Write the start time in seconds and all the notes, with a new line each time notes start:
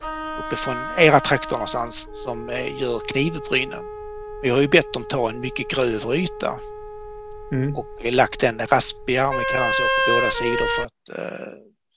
0.01 D#4
2.06 G#4
9.30 C5
10.34 A#4